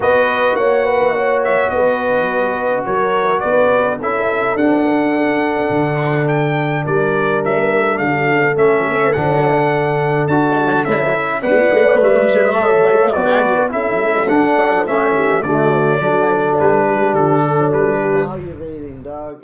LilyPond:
<<
  \new Staff \with { instrumentName = "trumpet" } { \time 4/4 \tempo 4 = 105 dis''4 fis''4. e''8 dis''4~ | dis''4 cis''4 d''4 e''4 | fis''2. g''4 | d''4 e''4 f''4 e''4 |
fis''2 a''4 e''4 | fis''4 e''2 d''4 | e''4 fis''4 e''4 d''4~ | d''4 b'4 a'4 b'4 | }
  \new Staff \with { instrumentName = "horn" } { \time 4/4 b'4 cis''8 b'8 cis''4 b'4~ | b'4 ais'4 b'4 a'4~ | a'1 | ais'2 a'2~ |
a'1 | d''2 cis''4 b'4 | a'2~ a'8 g'8 fis'4 | a'4. g'4 a'4 g'8 | }
  \new Staff \with { instrumentName = "trombone" } { \time 4/4 fis'1~ | fis'2. e'4 | d'1~ | d'2. cis'4 |
d'2 fis'4 e'4 | b'2 a'4 fis'4 | e'4 d'4 cis'4 a4 | d'1 | }
  \new Staff \with { instrumentName = "tuba" } { \time 4/4 b4 ais2 b4~ | b4 fis4 b4 cis'4 | d'2 d2 | g2 d4 a4 |
d2 d'4 cis'4 | b8 a8 g4 a4 b4 | cis'4 d'4 a4 d4 | fis4 g4 d4 g4 | }
>>